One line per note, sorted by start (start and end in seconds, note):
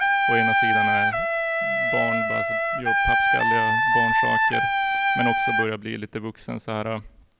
0.00 1.12 G5
1.12 2.82 E5
2.85 3.39 G5
3.39 4.51 A5
4.51 5.64 G5